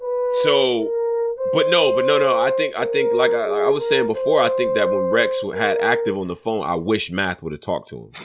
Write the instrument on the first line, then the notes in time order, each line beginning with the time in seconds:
horn
0.00 B4
0.71 A#4
1.36 C5
2.77 A#4
3.43 G#4
3.77 A#4
4.13 C5
5.52 A#4